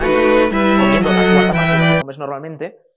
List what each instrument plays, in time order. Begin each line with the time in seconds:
0.00 cello A3, viola D#4, violin F#4 B4
0.50 cello G3, viola E4, violin B4 E5
0.77 violin C#5
1.00 cello F#3, viola A4, violin D#5 F#5
1.50 cello E3, viola B4, violin E5 G5
1.80 violin D5